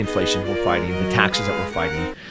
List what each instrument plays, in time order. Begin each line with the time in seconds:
0.00 cello B3, viola D#4, violin G#4 D#5
0.42 cello A#3, viola F4, violin A#4 D5
0.67 cello G#3
0.87 cello F#3, viola F#4, violin D#5
1.28 cello G#3, viola G#4, violin B4 F5
1.69 cello A#3, viola C#4, violin A#4 F#5
1.92 cello C4, viola D#4